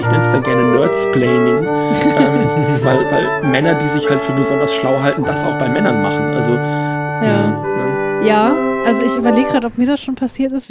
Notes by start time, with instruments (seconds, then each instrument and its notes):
0.00 tuba A#2, trombone D4, horn F4, trumpet A#4
0.41 tuba A#3, trombone F4, horn A#4, trumpet D5
0.64 tuba A3
0.81 tuba G3, trombone G4, trumpet E5
1.23 tuba A3, trombone C#4, horn A4
1.61 tuba D3, trombone D4, trumpet F#5
2.81 tuba C#4, trombone E4, trumpet A5
3.03 trombone D4
3.22 trombone E4
3.40 tuba A3, trombone C#4, trumpet G5
3.61 trombone D4, tuba D4, trumpet F#5
4.01 tuba A3, trombone C#4, trumpet E5
5.23 tuba D3, trombone D4, trumpet F#5
7.23 horn F#4
7.61 tuba G3, horn G4, trumpet B4
8.41 tuba C4, trombone C4, trumpet E5
9.22 tuba B3, trombone D4, trumpet D5